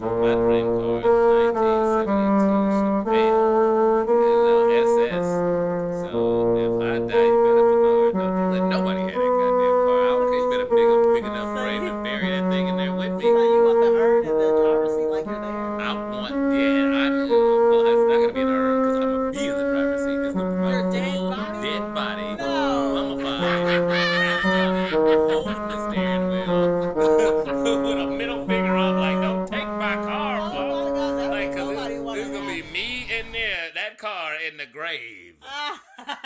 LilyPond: \new Staff \with { instrumentName = "bassoon" } { \time 4/4 \tempo 4 = 59 ais,4 ais8 a8 g4 a4 | ais4 f4 ais,4 ais4 | fis4 b4. ais8 gis4 | fis4 ais4 dis4 gis4 |
cis'4 ais4 c'4 cis'4 | fis4 gis4 cis4 f4 | fis8 dis8 gis8 fis8 f8 dis8 cis4 | fis4 gis4 cis2 | }